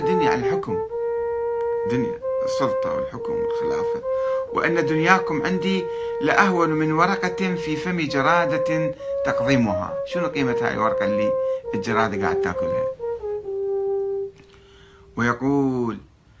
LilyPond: \new Staff \with { instrumentName = "horn" } { \time 4/4 \tempo 4 = 134 a'4 g'8 a'8 ais'2~ | ais'4 c''2 ais'4~ | ais'4 c''4 ais'2~ | ais'1~ |
ais'2 c''2 | cis''4. dis''8 cis''8 c''8 ais'4 | c''2 ais'8 gis'8 g'4 | c''4 ais'8 gis'8 g'2 | }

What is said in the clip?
دنيا عن الحكم. دنيا السلطة والحكم والخلافة. وأن دنياكم عندي لأهون من ورقة في فم جرادة تقضيمها. شنو قيمة هاي الورقة اللي الجرادة قاعد تأكلها؟ ويقول